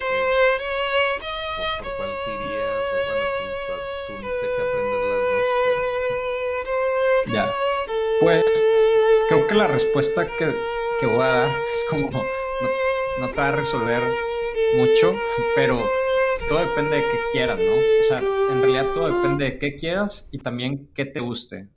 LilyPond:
\new Staff \with { instrumentName = "violin" } { \time 4/4 \tempo 4 = 99 c''4 cis''4 dis''4 cis''4~ | cis''2. b'4~ | b'2. c''4 | cis''4 a'2.~ |
a'4 ais'2. | c''2 ais'2 | a'4 ais'4 c''4 ais'4~ | ais'4 a'4 g'4. f'8 | }